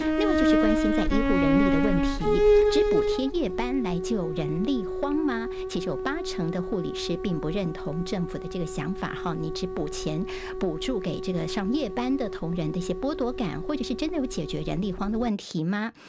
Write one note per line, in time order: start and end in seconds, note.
0.00 1.09 D#4
1.09 2.18 C#4
2.20 3.29 G#4
3.29 15.28 F#4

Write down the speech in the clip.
另外就是关心在医护人力的问题，只补贴夜班来救人力荒吗？其实有八成的护理师并不认同政府的这个想法。哈，你只补钱补助给这个上夜班的同仁的一些剥夺感，或者是真的有解决人力荒的问题吗？